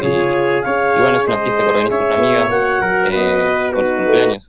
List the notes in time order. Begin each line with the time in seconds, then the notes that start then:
0.00 C#3 F4 G#4 C#5
0.61 C#4 G#4 C#5 F5
1.26 G#3 C5 D#5
1.89 C#4 C#5 E5
2.16 B3
2.49 A#3 F#4 F#5
2.80 F#3 A#4
3.11 B3 B4 D#5
3.72 D#4 F#4 B4
4.05 A3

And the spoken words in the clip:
Y, y bueno, es una fiesta que organiza una amiga eh, por su cumpleaños,